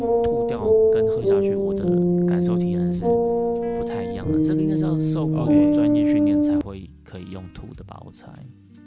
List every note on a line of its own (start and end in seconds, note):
0.00 0.60 A#3
0.62 1.22 A3
1.22 1.82 G3
1.82 3.02 F3
3.02 4.22 A#3
4.24 5.44 D#3
5.45 6.61 D4